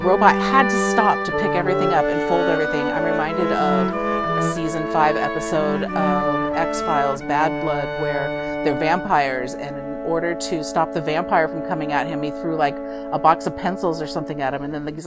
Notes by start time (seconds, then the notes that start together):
0.00 G3 G4 B4 D5
1.29 D3 A4 D5
1.64 G4 C#5 E5
1.93 D4 A4 D5 F#5
2.29 C#4
2.61 B3 D4
2.91 A3 C#5
3.25 G#3 E4 B4 E5
3.58 F#3 A4
3.91 G#3 B4 D5
4.24 E3 G#4
4.54 A3 A4 C#5
5.55 G3
5.86 F#3 D4 D5
6.21 D3
6.52 A3 E5
6.87 C#4
7.17 D3 D4 F#5
9.10 A3 C#4 E5